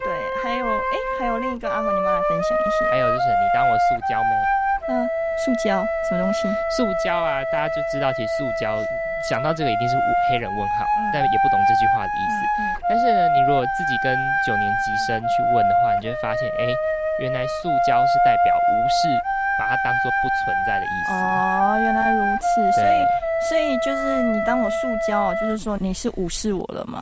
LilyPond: \new Staff \with { instrumentName = "flute" } { \time 4/4 \tempo 4 = 75 c''2 d''4 dis''4 | f''4 g''4 e''2~ | e''1 | f''4 gis''4 g''4 gis''4 |
f''4 g''2 f''4 | dis''2 f''2 | g''2 gis''4 g''4 | f''4 e''2. | }